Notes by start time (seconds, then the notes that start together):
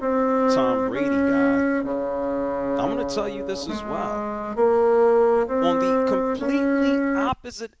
0.00 C4
0.93 C#4
1.83 C#3
3.68 G#3
4.55 A#3
5.47 C4
6.38 C#4